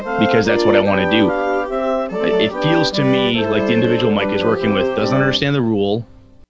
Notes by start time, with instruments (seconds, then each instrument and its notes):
0.00 bassoon A3, horn C4, viola C5, clarinet F5
0.43 bassoon A#3, horn D4, viola F4, clarinet D5
0.84 bassoon B3, viola G4, clarinet G5
1.26 clarinet F5
1.68 bassoon C4, horn C4, clarinet E5
2.09 bassoon F#3, horn A3, viola A4, clarinet D5
2.19 bassoon C4
2.31 bassoon F#3
2.49 bassoon B3, horn D4, viola G4, clarinet G5
2.91 bassoon G3, horn G4, viola B4, clarinet D5
3.32 bassoon A3, horn E4, viola A4, clarinet C5
3.57 bassoon G3
3.74 bassoon F#3, horn D4
3.96 bassoon D3
4.16 bassoon G3, viola G4, clarinet B4
4.38 bassoon F3
4.57 bassoon E3, horn C4, clarinet C5
4.76 bassoon C3
4.99 bassoon G2, clarinet D5